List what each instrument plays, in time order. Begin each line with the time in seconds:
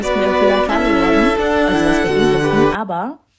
0.00 cello B3, viola F#4, violin B4 D5
0.66 cello C#4, viola E4, violin A4 E5
1.37 viola D4, cello D4, violin F#5
1.72 viola E4
2.06 cello D3, viola F#4
2.42 viola G4, violin B4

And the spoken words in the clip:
ist mir auch wieder klar geworden, also was wir eh wissen, aber